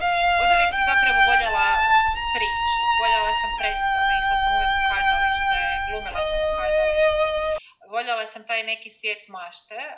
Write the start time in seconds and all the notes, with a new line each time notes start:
0.00 F5
0.72 G5
1.44 A5
2.15 A#5
3.58 G5
6.14 D#5